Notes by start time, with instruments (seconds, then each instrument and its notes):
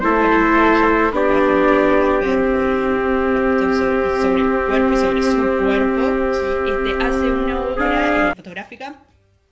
0.00 bassoon A3, viola E4, trumpet A4 C5
1.11 bassoon B3, viola D4, trumpet G4 D5
2.22 viola C4, bassoon C4, trumpet E5
7.76 viola D4, trumpet G#4 F5